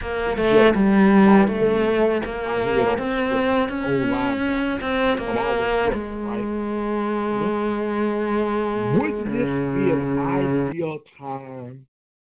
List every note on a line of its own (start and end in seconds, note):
0.01 0.37 A#3
0.37 0.74 A3
0.74 1.47 G3
1.47 2.21 A3
2.25 2.98 A#3
2.98 3.68 C4
3.68 4.79 C#4
4.80 5.17 C4
5.17 5.91 A#3
5.93 9.26 G#3
9.26 10.72 C#3